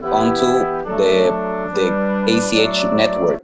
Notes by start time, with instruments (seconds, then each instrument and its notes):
0.00 bassoon E3, clarinet B3, oboe E4, flute G4
0.83 bassoon F#3, clarinet A3, oboe D4, flute A4
1.69 clarinet G3, bassoon G3, flute B4
2.52 bassoon F#3, clarinet A3, flute D5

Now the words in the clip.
onto the the ACH network.